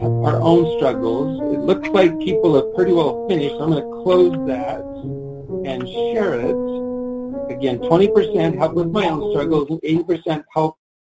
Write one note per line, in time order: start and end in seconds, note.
0.00 0.46 A#2
0.46 0.92 A#3
0.92 1.38 C4
1.38 1.82 D4
1.82 2.28 D#4
2.28 2.73 A3
2.73 4.11 A#3
4.11 4.57 C4
4.57 5.02 C#4
5.02 5.48 C#3
5.49 5.94 F#3
5.94 6.40 A#3
6.41 7.31 B3
7.31 7.77 C#4
7.80 8.03 B3
8.04 8.27 A3
8.27 8.45 G#3
8.45 8.68 F#3
8.71 8.92 E3
8.92 9.15 F#3
9.17 9.40 G#3
9.41 9.60 E3